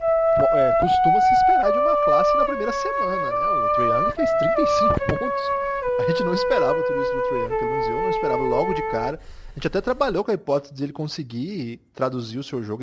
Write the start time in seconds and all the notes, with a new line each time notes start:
0.00 E5
0.83 F#5
1.63 D5
2.46 C#5
3.30 D5
4.17 E5
4.55 D5
4.98 C#5
5.81 B4
7.48 A4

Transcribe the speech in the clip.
é, costuma se esperar de uma classe na primeira semana, né? O Trae Young fez 35 pontos. A gente não esperava tudo isso do Trae Young, pelo menos eu não esperava logo de cara. A gente até trabalhou com a hipótese de ele conseguir traduzir o seu jogo.